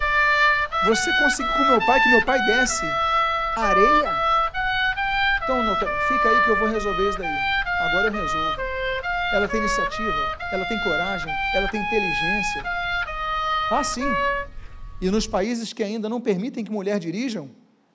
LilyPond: \new Staff \with { instrumentName = "oboe" } { \time 4/4 \tempo 4 = 133 d''4. e''8 fis''4 e''4 | a''4 fis''4 e''2 | d''4 e''4 fis''4 g''4 | e''4 d''2 dis''4 |
g''4 f''4 dis''4 c''4 | f''4 cis''4 dis''4 f''4~ | f''4 g''4 gis''2 | f''4 dis''2 cis''4 | }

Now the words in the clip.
Você conseguiu com meu pai que meu pai desse areia? Então, Otoniel, fica aí que eu vou resolver isso daí. Agora eu resolvo. ela tem iniciativa, ela tem coragem, ela tem inteligência. Ah, sim. E nos países que ainda não permitem que mulher dirijam,